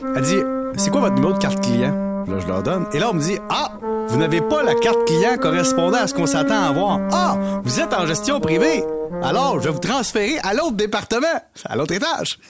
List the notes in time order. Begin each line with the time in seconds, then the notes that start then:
0.00 C4
0.75 G3
2.26 G#3
3.80 A3
4.59 A#3
5.35 C4
6.08 C#4
6.86 G3
7.63 G#3
8.38 D#3
9.09 F3